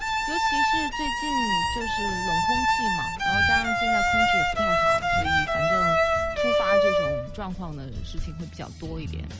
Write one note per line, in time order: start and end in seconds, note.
0.00 0.91 A5
0.91 1.80 A#5
1.80 3.17 A5
3.19 3.64 G5
3.64 4.55 F5
4.55 5.00 E5
5.01 5.24 F5
5.24 5.46 G5
5.47 6.36 E5
6.36 7.26 D5